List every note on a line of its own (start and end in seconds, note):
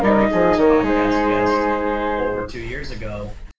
0.00 0.29 G3
0.00 2.48 D#4
0.00 0.27 A#4
0.00 0.59 D#5
0.31 0.56 F3
0.31 0.58 G#4
0.56 0.82 D#3
0.56 0.83 A#4
0.56 0.86 C#5
0.82 2.46 G#3
0.82 2.47 G#4
0.82 2.51 C5